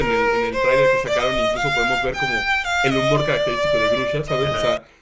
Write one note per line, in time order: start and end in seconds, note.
0.00 0.51 A#4
0.52 1.05 C5
1.07 1.19 D5
1.19 1.56 D#5
1.56 2.09 F5
2.13 2.64 G5
2.64 2.90 F5
2.90 3.16 D#5
3.17 4.23 D5
4.27 4.77 D#5